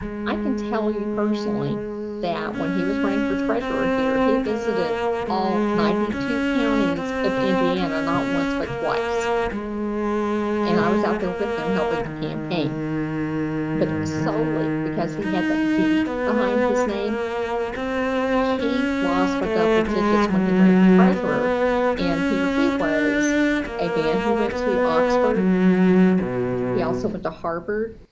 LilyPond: \new Staff \with { instrumentName = "cello" } { \time 4/4 \tempo 4 = 71 gis2. cis'4~ | cis'16 c'4 ais4 gis4 cis'8.~ | cis'16 c'4 cis'4 ais4 gis8.~ | gis4~ gis16 ais4 dis4.~ dis16~ |
dis2 dis'4 b4 | ais4 c'4 cis'4 a8 gis8 | fis4 b4 cis'4 d'4 | ais4 b4 fis4 b,4 | }